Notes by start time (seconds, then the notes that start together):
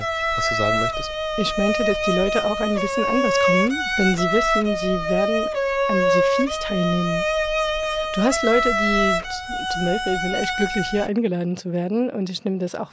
0.00 E5
0.92 D#5
2.77 C#5
3.70 F#5
4.17 E5
4.64 D#5
5.54 C#5
6.46 D#5
8.29 E5
9.23 F#5